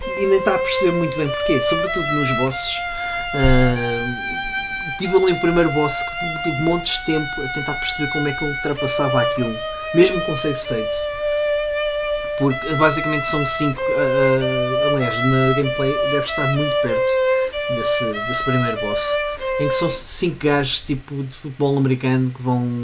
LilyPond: \new Staff \with { instrumentName = "violin" } { \time 4/4 \tempo 4 = 96 c''2 d''4 e''4 | f''2 g''2 | f''2. fis''4~ | fis''2 d''4 dis''4~ |
dis''4 d''2. | e''2 c''4 d''4 | e''4 d''4 e''8 d''8 c''4 | d''4 e''4 d''4 c''4 | }